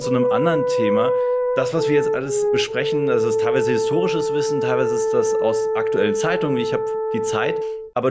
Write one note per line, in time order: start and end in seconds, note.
0.00 1.75 B4
1.75 2.19 A4
2.22 2.66 G#4
2.66 7.93 A4